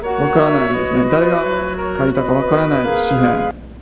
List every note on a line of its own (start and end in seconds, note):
0.00 0.70 A#3
0.00 2.83 F#4
0.00 1.07 C#5
0.00 0.38 F#5
0.38 0.72 E5
0.71 1.40 B3
0.71 1.42 D#5
1.07 1.77 B4
1.43 2.14 F#3
1.43 2.12 C#5
1.77 2.11 A#4
2.13 2.82 B3
2.13 3.51 B4
2.13 2.83 D#5
2.82 3.16 A#3
2.82 3.51 G#4
2.82 3.51 F5
3.16 3.51 G#3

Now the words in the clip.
わからないんですね。誰が書いたかわからない詩篇